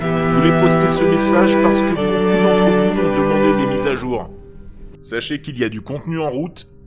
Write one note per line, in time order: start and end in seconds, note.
0.00 0.98 E3
0.00 0.97 B3
0.00 1.95 G4
0.00 0.95 E5
0.95 1.96 G3
0.95 1.96 E4
0.95 1.94 B4
1.95 2.95 F#3
1.95 3.94 D4
1.95 2.93 A4
1.95 2.93 D5
2.96 3.95 G3
2.96 3.94 G4
2.96 3.94 B4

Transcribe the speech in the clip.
Je voulais poster ce message parce que beaucoup d'entre vous ont demandé des mises à jour. Sachez qu'il y a du contenu en route.